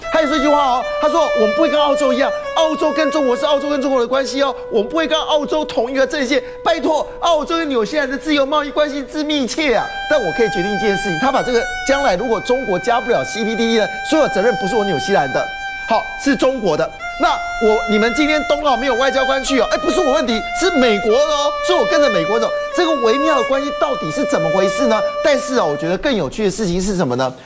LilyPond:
\new Staff \with { instrumentName = "violin" } { \time 4/4 \tempo 4 = 74 e''4 d''2 cis''4~ | cis''4 b'2.~ | b'1 | g''2 fis''4 g''4~ |
g''1~ | g''4 f''2 g''4 | dis''4 f''4 d''2 | cis''4 d''2. | }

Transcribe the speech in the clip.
他也说一句话哦，他说：“我们不会跟澳洲一样，澳洲跟中国是澳洲跟中国的关系哦，我们不会跟澳洲同一个阵线。拜托，澳洲跟纽西兰的自由贸易关系之密切啊！但我可以决定一件事情，他把这个将来如果中国加不了 CPT 的所有责任不是我纽西兰的，好，是中国的。”那我你们今天冬奥没有外交官去哦，哎，不是我问题，是美国的哦，是我跟着美国走，这个微妙的关系到底是怎么回事呢？但是哦，我觉得更有趣的事情是什么呢？